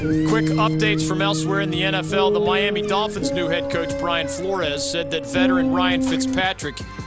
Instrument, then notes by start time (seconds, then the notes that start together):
tuba
0.00 D#3
2.08 G#3
3.20 C#4
5.35 C4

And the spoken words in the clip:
Quick updates from elsewhere in the NFL. The Miami Dolphins' new head coach, Brian Flores, said that veteran Ryan Fitzpatrick